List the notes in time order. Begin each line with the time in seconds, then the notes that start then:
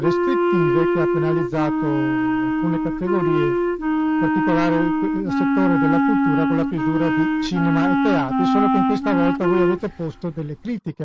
0.00 F4
1.50 D#4
3.03 F4
3.78 D#4
5.23 C#4
6.73 D#4
7.51 C#4
8.26 C4
8.99 C#4
9.39 F4